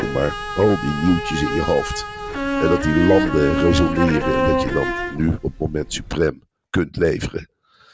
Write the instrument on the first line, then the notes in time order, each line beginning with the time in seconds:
cello
0.00 G#4
2.34 C#4
2.81 D#4
3.27 C#4
3.97 C4
4.10 A#3
4.21 C4
4.69 F4